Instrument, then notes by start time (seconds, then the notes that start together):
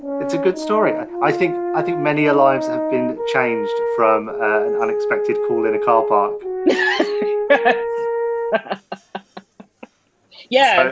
horn
0.00 C#4
0.51 D#4
1.05 F4
2.12 D#4
3.16 A#4
4.27 G#4
6.41 F#4
6.94 G#4
7.48 A#4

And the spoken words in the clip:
It's a good story. I think I think many lives have been changed from uh, an unexpected call in a car park yeah.